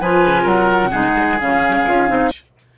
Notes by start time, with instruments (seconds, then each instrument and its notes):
0.00 bassoon F3, clarinet F4, oboe B4, flute G#5
0.42 bassoon F#3, oboe A#4, flute F#5
0.90 bassoon G#3, clarinet D#4, oboe G#4
1.39 bassoon C#3, clarinet C#4, flute F5
1.86 bassoon C#4, clarinet F4
2.08 bassoon C4, clarinet D#4